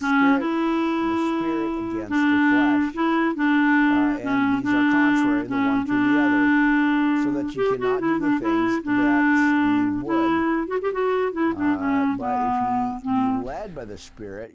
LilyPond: \new Staff \with { instrumentName = "clarinet" } { \time 4/4 \tempo 4 = 143 cis'4 e'2.~ | e'4 d'2 e'4 | d'2 cis'4 d'4~ | d'4 cis'4 d'2~ |
d'2 g'8 fis'8 e'8 d'8 | e'4 d'2. | e'4. fis'16 g'16 fis'4 e'8 d'8 | cis'4 b2 c'4 | }